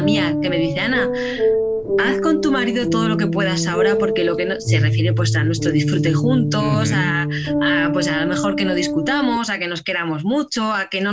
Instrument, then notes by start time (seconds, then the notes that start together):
tuba
0.00 D4
0.45 C#4
0.92 B3
1.37 A3
1.87 G3
2.82 E3
3.73 A3
4.65 A2
5.58 D3
7.46 D4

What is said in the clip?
mía que me dice, Ana, haz con tu marido todo lo que puedas ahora porque lo que no, se refiere pues a nuestro disfrute juntos, a, pues a lo mejor que no discutamos, a que nos queramos mucho, a que no